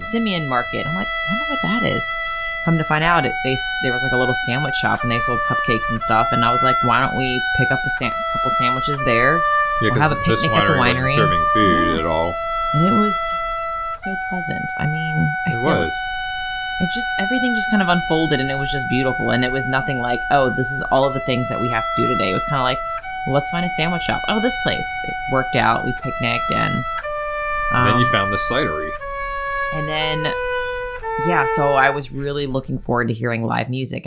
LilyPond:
\new Staff \with { instrumentName = "oboe" } { \time 4/4 \tempo 4 = 60 e''2. fis''4~ | fis''4 d''4 e''4 fis''4 | e''4 d''4 cis''4 d''4 | e''2 fis''2~ |
fis''1~ | fis''4 e''2 fis''4~ | fis''2 e''4 d''4~ | d''4 cis''4 b'4 a'4 | }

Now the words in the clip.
said Simeon Market. I'm like, wonder what that is. Come to find out, it they there was like a little sandwich shop and they sold cupcakes and stuff. And I was like, why don't we pick up a sa- couple sandwiches there? Yeah, We'll have a this picnic at the winery wasn't serving food Yeah. at all. And it was so pleasant. I mean, I It was. It just everything just kind of unfolded and it was just beautiful. And it was nothing like oh this is all of the things that we have to do today. It was kind of like well, let's find a sandwich shop. Oh this place. It worked out. We picnicked and um, And then you found the cidery. and then yeah so i was really looking forward to hearing live music.